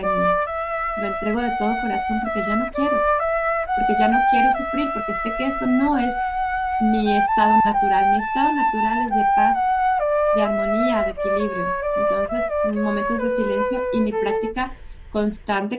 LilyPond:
\new Staff \with { instrumentName = "flute" } { \time 4/4 \tempo 4 = 132 d''4 e''2 fis''4~ | fis''4 e''4 d''4 e''4 | fis''4 g''4 e''2~ | e''4 fis''2~ fis''8 g''8 |
a''4 g''4 a''2 | g''4 fis''4 d''4 e''4~ | e''8 d''8 cis''4 d''4 e''8 d''8 | cis''4 b'2 a'4 | }